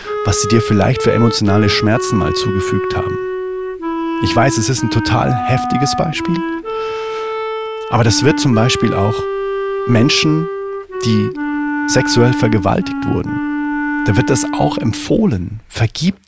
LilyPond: \new Staff \with { instrumentName = "clarinet" } { \time 4/4 \tempo 4 = 127 gis'2 a'4 gis'4 | fis'1 | e'2 dis'4 b4~ | b4 e'4 a'2~ |
a'4 d'4 g'2~ | g'2. fis'4 | d'2. cis'4 | d'1 | }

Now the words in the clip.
was sie dir vielleicht für emotionale Schmerzen mal zugefügt haben. Ich weiß, es ist ein total heftiges Beispiel, aber das wird zum Beispiel auch Menschen, die sexuell vergewaltigt wurden, da wird das auch empfohlen. Vergib